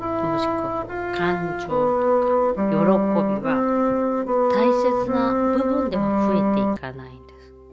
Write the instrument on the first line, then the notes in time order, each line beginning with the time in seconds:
bassoon
0.00 E4
0.88 F4
1.68 B3
2.56 G3
3.41 C4
4.25 B3
5.06 C4
5.92 G3